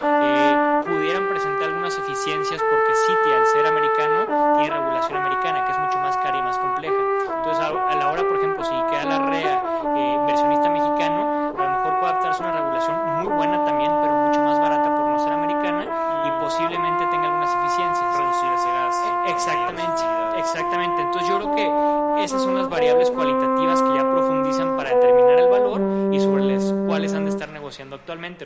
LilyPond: \new Staff \with { instrumentName = "trombone" } { \time 4/4 \tempo 4 = 70 d'4 g'2 a'4~ | a'4 d'8 e'8 fis'2 | g'8 e'8 fis'8 g'8 e'8 cis'8 fis'16 e'16 d'8~ | d'4. fis'4 e'4 d'8~ |
d'2~ d'8 e'4 f'8~ | f'2. e'4 | f'4 d'4 c'8 b8 c'4~ | c'4 b4 g2 | }